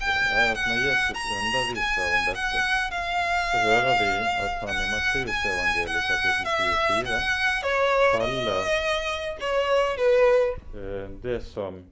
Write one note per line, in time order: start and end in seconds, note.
0.00 0.54 G5
0.54 1.13 F#5
1.14 1.72 A#5
1.75 2.34 G#5
2.34 2.90 F#5
2.90 4.66 F5
4.66 5.25 F#5
5.26 5.85 G#5
5.86 6.44 F#5
6.44 7.03 E5
7.05 7.62 F#5
7.62 8.19 C#5
8.19 9.37 D#5
9.40 9.97 C#5
9.97 10.55 B4